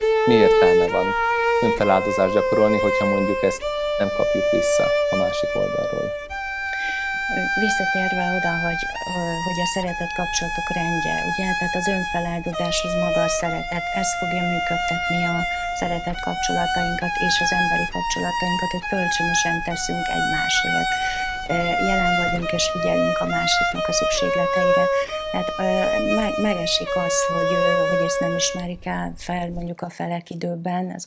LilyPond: \new Staff \with { instrumentName = "violin" } { \time 4/4 \tempo 4 = 67 a'4 ais'4 c''2 | d''2. g''4~ | g''2 ais''4 gis''4~ | gis''2 dis''4 f''4~ |
f''2 fis''4 gis''4 | ais''4 gis''4 fis''2 | f''4 dis''4 f''8 dis''8 cis''4 | dis''2 cis''2 | }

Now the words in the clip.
Mi értelme van önfeláldozást gyakorolni, hogyha mondjuk ezt nem kapjuk vissza a másik oldalról? Visszatérve oda, hogy, hogy a szeretet kapcsolatok rendje, ugye, tehát az önfeláldozás az maga a szeretet, ez fogja működtetni a szeretet kapcsolatainkat és az emberi kapcsolatainkat, hogy kölcsönösen teszünk egymásért. Jelen vagyunk és figyelünk a másiknak a szükségleteire. Tehát meg, megesik az, hogy, hogy ezt nem ismerik el fel mondjuk a felek időben, ez